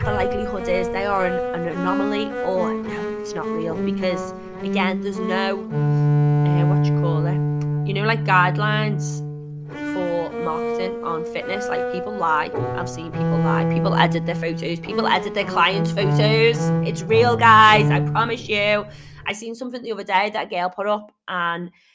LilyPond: \new Staff \with { instrumentName = "double bass" } { \time 4/4 \tempo 4 = 105 b4 ais4 b4 cis'4 | b8 a8 gis4 a8 g8 fis4 | g4 a4 d2~ | d1~ |
d4 d'4 ais2 | b2 b,4 e4~ | e2 a8 gis8 fis8 e8 | d4 e4 a,4 d4 | }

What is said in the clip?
The likelihood is they are an, an anomaly or no it's not real because again there's no uh, what you call it you know like guidelines for marketing on fitness. Like people lie. I've seen people lie. People edit their photos. People edit their clients' photos. It's real, guys. I promise you. I seen something the other day that a girl put up, and